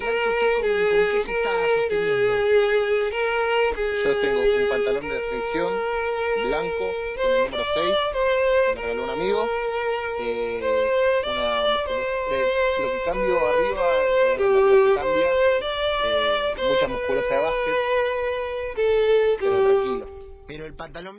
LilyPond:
\new Staff \with { instrumentName = "violin" } { \time 4/4 \tempo 4 = 96 ais'4 gis'4 ais'4 gis'4~ | gis'4 ais'4 gis'2 | ais'2.~ ais'8 c''8 | d''4 c''4 ais'2~ |
ais'4 c''4 d''4 c''4~ | c''4 b'4 c''4 g'4 | c''4 d''4. c''8 b'4~ | b'2 a'4 g'4 | }